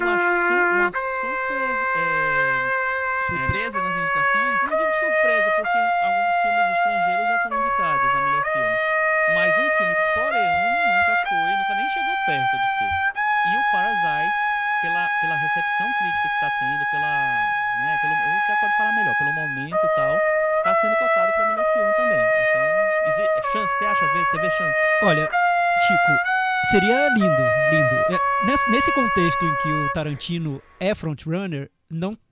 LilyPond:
\new Staff \with { instrumentName = "trumpet" } { \time 4/4 \tempo 4 = 64 f'4 c''2. | cis''4 dis''4 f''2 | cis''4 dis''2 f''4 | g''2 gis''2~ |
gis''1~ | gis''4 dis''4 e''4 dis''4~ | dis''4 cis''4 dis''4 f''4 | fis''4 dis''4 cis''2 | }